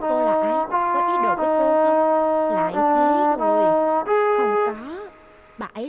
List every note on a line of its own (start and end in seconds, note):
0.00 0.67 D#4
0.71 1.37 F4
1.37 2.72 D#4
2.72 3.38 D4
3.38 4.05 D#4
4.06 4.73 G#4